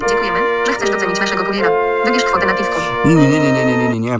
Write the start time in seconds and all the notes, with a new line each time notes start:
0.00 A#3 F4 A#4 D5
0.79 G3 G4 D#5
1.57 A3 F4 C5 F5
2.36 A#3 D5
2.77 A#4
3.13 C4 D#4 D#5
3.54 A4